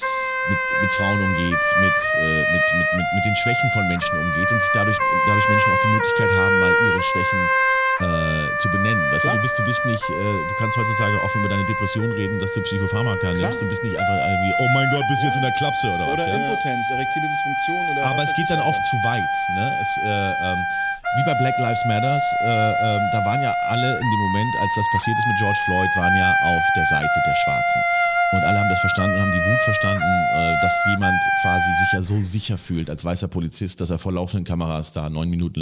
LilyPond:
\new Staff \with { instrumentName = "trumpet" } { \time 4/4 \tempo 4 = 60 c''4. d''8 dis''4 f''4 | d''4 c''4 ais'4 c''4 | d''2 c''2 | ais'2 f''4 g''4~ |
g''1~ | g''4 f''2. | ais''4 gis''4 g''4 f''4~ | f''4 dis''4 f''4 g''4 | }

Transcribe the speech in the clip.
mit, mit Frauen umgeht, mit, äh, mit, mit, mit, mit den Schwächen von Menschen umgeht und sich dadurch, dadurch Menschen auch die Möglichkeit haben, mal ihre Schwächen äh, zu benennen. Weißt du, Klar. du bist, du bist nicht, äh, du kannst heutzutage offen über deine Depression reden, dass du Psychopharmaka nimmst und bist nicht einfach irgendwie, oh mein Gott, bist du jetzt in der Klapse oder was? Oder ja? Impotenz, erektile Dysfunktion oder Aber es geht dann Alter. oft zu weit. Ne? Es, äh, ähm, wie bei Black Lives Matters, äh, ähm, da waren ja alle in dem Moment, als das passiert ist mit George Floyd, waren ja auf der Seite der Schwarzen. Und alle haben das verstanden und haben die Wut verstanden, äh, dass jemand quasi sich ja so sicher fühlt als weißer Polizist, dass er vor laufenden Kameras da neun Minuten